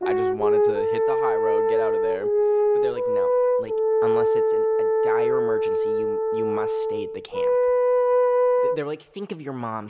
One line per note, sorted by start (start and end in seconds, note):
0.01 0.37 F#4
0.38 0.74 G#4
0.74 2.20 A4
2.20 2.93 G#4
2.93 3.67 B4
3.67 7.32 A4
7.32 8.76 B4